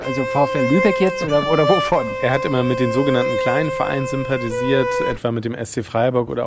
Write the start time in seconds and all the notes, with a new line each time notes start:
0.02 C5
1.28 D5
1.93 C5
4.50 B4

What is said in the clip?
also VfL Lübeck jetzt oder, oder wovon? Er hat immer mit den sogenannten kleinen Vereinen sympathisiert, etwa mit dem SC Freiburg oder